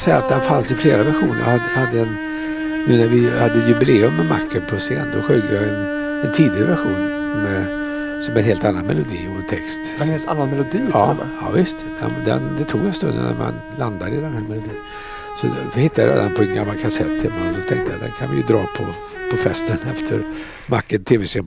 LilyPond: \new Staff \with { instrumentName = "cello" } { \time 4/4 \tempo 4 = 94 c'4 dis'4 f'4 dis'4~ | dis'4 d'4 dis'4 d'4~ | d'1~ | d'2 dis'2~ |
dis'1~ | dis'2. gis'4~ | gis'4 fis'4 dis'4 e'8 fis'8 | gis'2 fis'8 e'8 dis'4 | }